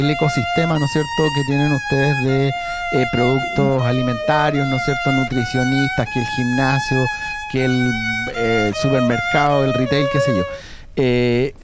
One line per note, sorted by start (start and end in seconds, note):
0.00 0.75 F5
0.75 1.51 A#5
1.51 2.26 G#5
2.27 3.78 F5
3.78 4.54 D#5
4.54 5.30 F5
5.31 6.05 F#5
6.05 7.56 G#5
7.56 8.32 F#5
8.33 8.71 F5
8.72 9.10 D#5
9.11 9.49 F5
9.49 9.85 D#5
9.85 10.61 C#5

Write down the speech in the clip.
ecosistema, ¿no es cierto?, que tienen ustedes de eh, productos alimentarios, ¿no es cierto?, nutricionistas, que el gimnasio, que el eh, supermercado, el retail, qué sé yo. Eh,